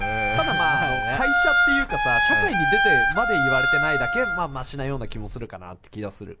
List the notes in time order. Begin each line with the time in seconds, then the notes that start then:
0.00 G5
1.21 F5
1.89 G#5
2.52 G5
3.15 F5